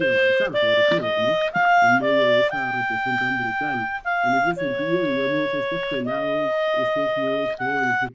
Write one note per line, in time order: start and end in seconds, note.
0.00 0.50 C5
0.53 1.01 D5
1.01 1.51 D#5
1.52 2.01 F5
2.01 2.50 D5
2.50 4.01 G5
4.04 4.54 F5
4.56 6.05 C#5
6.05 7.56 D#5
7.57 8.08 F#5